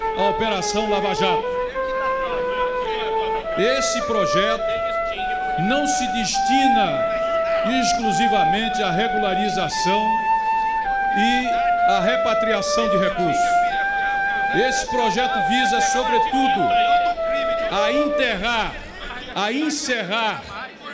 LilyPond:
\new Staff \with { instrumentName = "flute" } { \time 4/4 \tempo 4 = 105 a'4 gis'4 a'8 b'8 c''4 | b'4 a'4 e''4 d''4 | e''4 fis''2 g''4 | e''4. f''8 g''4 fis''4~ |
fis''4 a''2 g''4 | f''4 e''4 d''4 f''4 | g''2 a''8 g''4. | a''8 g''8 f''4 e''4 d''4 | }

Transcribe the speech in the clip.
a Operação Lava Jato. Esse projeto não se destina exclusivamente à regularização e a repatriação de recursos. Esse projeto visa, sobretudo, a enterrar, a encerrar